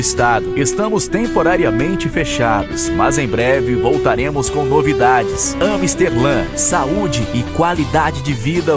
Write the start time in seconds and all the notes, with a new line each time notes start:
0.00 F#4
1.09 E4
2.12 D4
2.70 E4
3.24 F#4
4.34 G4
5.42 C#4
5.95 E4
6.51 D4